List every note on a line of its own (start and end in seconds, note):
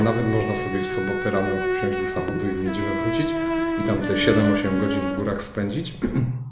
0.00 2.66 F#4
2.66 3.99 E4
3.99 4.63 D4
4.63 5.30 C#4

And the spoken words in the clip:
nawet można sobie w sobotę rano wsiąść do samochodu i w niedzielę wrócić i tam te 7-8 godzin w górach spędzić.